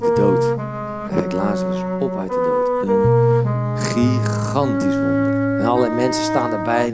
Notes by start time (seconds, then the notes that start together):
0.00 A#3
0.56 G#3
1.10 F#3
2.28 B3
2.85 A#3
3.43 G#3
4.58 C#4
5.73 D#4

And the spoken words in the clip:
de dood. Hij wekt Lazarus op uit de dood. Een gigantisch wonder. En alle mensen staan erbij